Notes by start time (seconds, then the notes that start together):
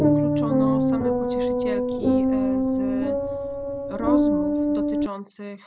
0.00 D4
0.49 C4
1.00 B3
2.03 C4
3.01 C#4
4.04 D4